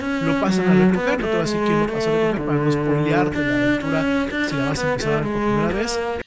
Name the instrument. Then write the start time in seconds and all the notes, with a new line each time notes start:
cello
0.00 C#4
0.47 F#3
0.94 B3
1.21 A3
1.44 G#3
1.89 A3
2.37 D3
3.33 D4
3.81 C#4
4.30 D4
4.51 C#4
4.75 B3
5.00 A3
5.22 G#3
5.72 A#3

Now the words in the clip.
lo pasan a recoger, no te voy a decir quién lo pasa a recoger para no spoilearte la aventura si la vas a empezar a ver por primera vez.